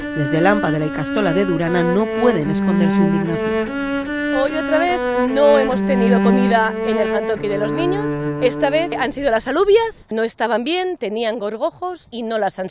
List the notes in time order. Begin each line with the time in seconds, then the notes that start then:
0.00 D4
0.78 C#4
1.62 B3
1.98 A3
2.44 G3
3.25 A3
3.67 C#4
4.05 D4
4.48 C#4
4.88 B3
5.28 A3
5.72 G3
6.54 A3
7.38 D3